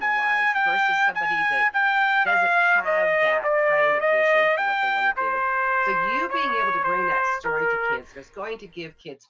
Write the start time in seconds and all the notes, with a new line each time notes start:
0.00 G#5
0.54 G5
1.14 G#5
1.73 G5
2.25 F5
2.85 D#5
3.43 D5
4.00 D#5
4.57 G5
5.16 C5
6.30 C#5
6.83 C5
7.44 A#4